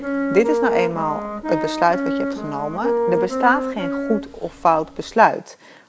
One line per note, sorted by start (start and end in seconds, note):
0.00 0.43 C#4
0.43 0.90 A#3
0.94 1.41 G#3
1.42 1.88 D#4
1.88 2.35 C#4
2.35 2.81 G#3
2.81 3.28 A#3
3.28 3.75 C4
3.76 4.23 C#4